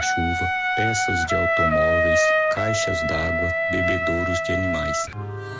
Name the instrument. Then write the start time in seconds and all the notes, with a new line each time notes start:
trumpet
0.00 F#5
1.28 E5
1.70 D#5
2.56 E5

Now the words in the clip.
chuva, peças de automóveis, caixas d'água, bebedouros de animais.